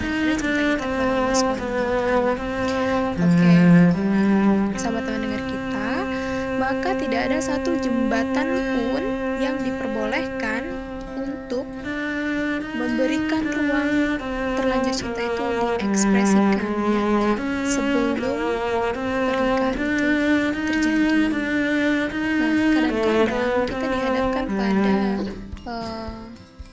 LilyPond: \new Staff \with { instrumentName = "cello" } { \time 4/4 \tempo 4 = 76 dis'8 d'8 c'4 b4 c'4 | f4 g4 c'2~ | c'1~ | c'2. d'4 |
dis'4 d'4 c'4 ais4 | g4 gis4 cis'4 ais4 | c'4 d'4 dis'4 d'4 | dis'4 a8 b8 c'4 g4 | }